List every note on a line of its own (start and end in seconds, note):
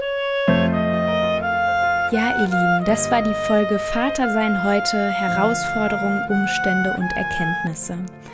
0.00 0.70 C#5
0.71 1.41 D#5
1.41 2.11 F5
2.12 2.47 F#5
2.50 2.80 F5
2.80 4.20 D#5
4.21 6.28 F5
6.28 6.98 F#5
6.99 7.67 G#5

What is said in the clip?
Ja, ihr Lieben, das war die Folge Vater sein heute, Herausforderungen, Umstände und Erkenntnisse.